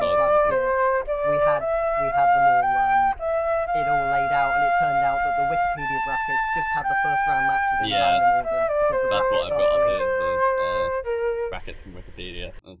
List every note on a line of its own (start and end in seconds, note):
0.00 0.50 D5
0.50 1.03 C5
1.06 1.59 D5
1.59 2.12 E5
2.12 2.61 F5
2.61 3.14 G5
3.19 3.66 E5
3.66 5.76 F5
5.76 6.82 A5
6.83 7.88 G5
7.90 8.42 F5
8.43 8.68 E5
8.68 8.92 D5
8.92 9.44 C5
9.48 9.98 D5
9.98 11.03 C5
11.03 11.56 A#4